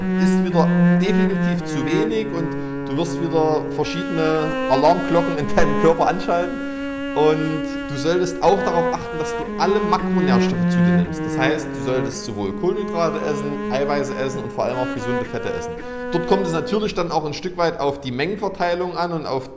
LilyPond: \new Staff \with { instrumentName = "cello" } { \time 4/4 \tempo 4 = 114 fis4 f4 fis8 f8 dis4 | cis2.~ cis16 cis'8.~ | cis'16 c'4 cis'4 gis4 cis'8.~ | cis'1 |
b4 ais4 gis4 fis4 | f4 dis4 cis4 gis4~ | gis1 | cis'8 b8 ais4 b2 | }